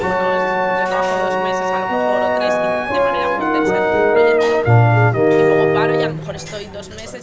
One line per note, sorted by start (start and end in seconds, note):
0.00 1.89 F#3
0.00 2.89 F#4
0.00 1.89 C#5
0.00 0.88 A5
0.90 2.39 A#5
1.89 2.89 B3
1.89 2.86 D#5
2.39 3.39 G#5
2.86 3.38 C#4
2.86 3.64 F4
2.86 3.11 C#5
3.12 3.37 B4
3.38 3.62 D#4
3.38 4.88 A#4
3.38 4.15 F#5
3.65 3.90 F#3
3.65 4.66 D#4
3.92 4.12 G#3
4.12 4.62 A#3
4.12 4.38 F5
4.38 4.63 D#5
4.64 5.13 A#2
4.64 5.14 D4
4.64 5.12 F5
4.92 5.11 G#4
5.11 6.13 D#3
5.11 6.14 A#3
5.11 6.11 G4
5.11 6.12 D#5